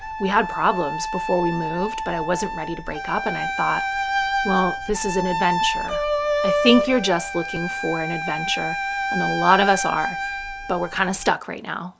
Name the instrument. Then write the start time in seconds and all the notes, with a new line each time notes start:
violin
0.00 A5
2.94 G5
4.93 A5
5.88 D5
6.88 G5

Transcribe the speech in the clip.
We had problems before we moved, but I wasn't ready to break up. And I thought, well, this is an adventure. I think you're just looking for an adventure, and a lot of us are, but we're kind of stuck right now.